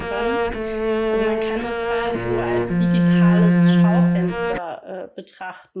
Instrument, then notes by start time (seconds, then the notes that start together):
cello
0.00 A#3
0.54 A3
1.61 A#3
2.14 A#2
2.69 F3
4.28 A#3